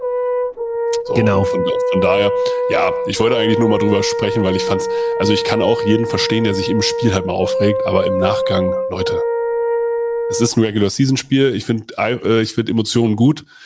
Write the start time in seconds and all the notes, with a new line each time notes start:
0.00 B4
0.56 A#4
1.05 B4
3.15 A#4
7.39 C5
8.95 A#4